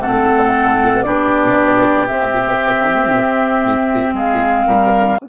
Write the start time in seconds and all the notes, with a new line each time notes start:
0.00 A3 C4 A4 F#5
1.02 B3 D4 G4 D5
2.06 C4 E5
4.13 G#3 G#4 F5
4.66 G3 A#4